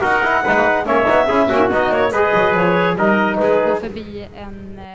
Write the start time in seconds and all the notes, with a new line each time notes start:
0.00 D#4 F#4 A#4 F#5
0.22 E4
0.43 G#3 D#4 B4
0.85 A#3 C#4 C#5 E5
1.04 B3 D#4
1.26 C#4 E4 G#4
1.48 A#3 C#4 F#4
1.70 B3 D#4 D#5
1.90 A#3 C#5
2.11 G#3 G#4 B4 D#5
2.33 F#3
2.54 F3 C#5
2.95 G3 D#4 A#4 D#5
3.37 G#3 B4
3.43 G#4